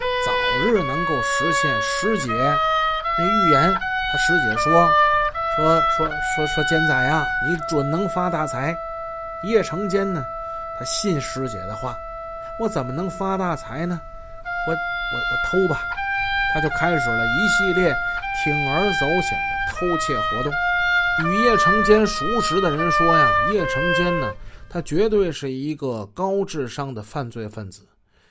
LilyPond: \new Staff \with { instrumentName = "oboe" } { \time 4/4 \tempo 4 = 79 b'4 cis''2 dis''4 | e''4 fis''4 d''4 e''4 | fis''2 e''2~ | e''1~ |
e''2. f''4~ | f''4 g''4 f''2 | g''2 dis''4 f''4 | d''4 dis''4 d''4 c''4 | }